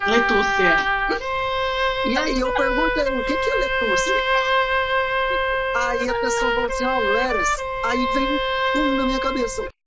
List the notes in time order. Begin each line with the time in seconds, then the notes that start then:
0.00 G4
1.20 C5
2.44 B4
3.04 C5
6.07 A#4
6.68 C5
7.28 D5
7.57 C5